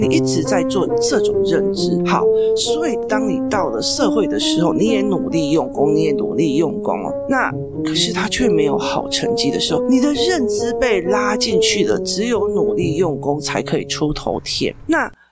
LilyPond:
\new Staff \with { instrumentName = "tuba" } { \time 4/4 \tempo 4 = 136 c4 c'4 ais8 gis8 g4 | f4 a4 ais4 c'4 | cis'4 d'4 dis'4 c'4 | cis'4 gis2. |
cis'4 cis8 dis8 f8 fis8 gis4 | cis'4 ais4 b4 ais8 gis8 | ais4 b4 a8 gis8 fis4 | gis4 cis2. | }